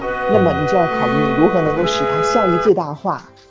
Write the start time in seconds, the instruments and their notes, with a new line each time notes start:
0.00 double bass B3, trombone F#4, clarinet B4, oboe D#5
0.89 double bass A3
1.79 double bass G#3, trombone G#4, oboe E5